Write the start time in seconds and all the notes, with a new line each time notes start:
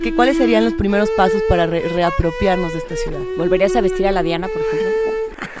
0.00 E4
0.88 A4
1.79 B4
2.02 C#5
2.21 B4
2.89 A#4
3.12 F#4
4.42 A4